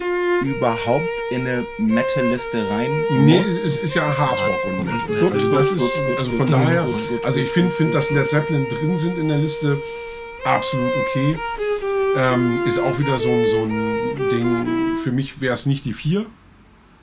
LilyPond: \new Staff \with { instrumentName = "violin" } { \time 4/4 \tempo 4 = 127 f'4 ais'2. | c''4 ais'2.~ | ais'16 c''2 ais'8 gis'8 g'8.~ | g'16 c''4 ais'2~ ais'8.~ |
ais'1~ | ais'2 c''2 | ais'8 gis'8 g'4 f'4. ais'8 | a'4 ais'4 g'8 f'8 e'4 | }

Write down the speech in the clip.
überhaupt in eine Metal-Liste rein Nee, muss. es ist, ist ja Hardrock und Metal. Metal. also Gut, das gut, ist, gut, gut, also von gut, daher, gut, gut, also ich finde, find, dass Led Zeppelin drin sind in der Liste absolut okay. Ähm, ist auch wieder so ein, so ein Ding, für mich wäre es nicht die vier.